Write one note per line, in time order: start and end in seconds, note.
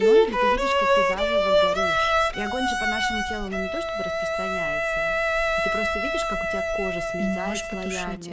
0.00 0.28 A4
0.32 0.57 B4
0.57 1.15 C#5
1.17 1.74 D5
1.74 2.32 E5
2.33 3.50 F#5
3.51 8.17 E5